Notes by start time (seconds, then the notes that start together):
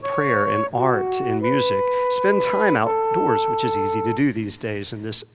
0.00 C#5
0.72 F#4
1.40 B4
2.83 A4